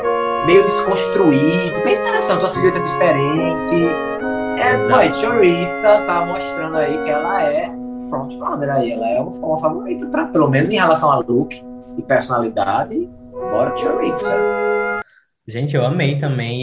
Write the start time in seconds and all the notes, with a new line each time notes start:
0.00 A#3 F4 C#5
0.48 G#3
0.85 F#3 A#4 D#5
1.70 G#3 G#4 C5
2.12 F#4
2.52 C#3 F4 G#4 C#5
3.35 C4 D#4 D#5
3.79 A#3 C#4
4.19 C4 D#4 F#5
4.61 G#3 C4
5.02 C#4 F5
6.69 A#3 F#4 F#5
7.52 B3 D#5
13.32 B4
13.40 F#4
13.78 A#3
14.18 G#3 G#4 F5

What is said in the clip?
Meio desconstruído, bem interessante, uma silhueta diferente. É, Exato. ué, Choriza tá mostrando aí que ela é frontrunner aí, ela é uma, uma favorita, pra, pelo menos em relação a look e personalidade. Bora Choriza. Gente, eu amei também.